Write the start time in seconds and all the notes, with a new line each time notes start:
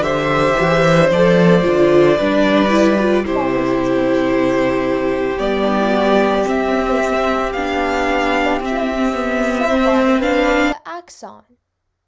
0.00 D3 G4 C5 E5
0.59 E3
1.10 F3 A4 D5
1.61 D3 F4
2.17 G3 D4 B4
2.69 E4
2.98 F4
3.24 C3 E4 G4 C5
5.37 G3 B3 D5
6.44 C4 E5
7.52 B3 D4 F5
8.59 C4 E5
9.13 B3
9.68 C4 C5
10.20 D4 B4 F5